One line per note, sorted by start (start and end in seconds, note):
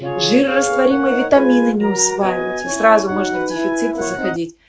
0.00 0.44 C#3
0.00 0.45 F4
0.00 0.45 G#4
0.00 0.45 C#5
0.45 0.67 C#4
0.45 0.88 G#4
0.45 1.32 C#5
0.45 0.88 F5
0.68 0.90 B3
0.88 1.33 A#3
0.88 1.10 C#4
0.88 1.30 F#5
1.10 1.32 D#4
1.30 1.77 G#3
1.30 1.77 F4
1.30 1.76 B4
1.30 1.74 G#5
1.77 2.21 F#3
1.77 2.64 F#4
1.77 2.21 A#4
1.77 2.20 A#5
2.20 2.63 B3
2.20 2.64 D#5
2.20 3.06 G#5
2.63 3.07 C#4
2.63 3.09 E4
2.63 3.30 C#5
3.06 3.52 D#4
3.06 3.50 F#4
3.06 3.49 F#5
3.30 3.95 B4
3.49 4.16 E4
3.49 3.94 E4
3.49 3.93 G#5
3.94 4.16 A#3
3.94 4.19 C#5
3.94 4.36 F#5
4.16 4.36 C4
4.16 4.36 D#4
4.16 4.36 D#5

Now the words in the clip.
Жирорастворимые витамины не усваиваются. Сразу можно в дефициты заходить.